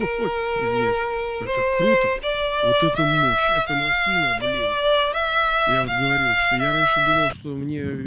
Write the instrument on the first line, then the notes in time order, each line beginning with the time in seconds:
violin
0.00 A#4
1.45 C5
2.22 D5
2.95 E5
3.66 F5
4.40 D5
5.13 E5
5.87 F5
6.58 E5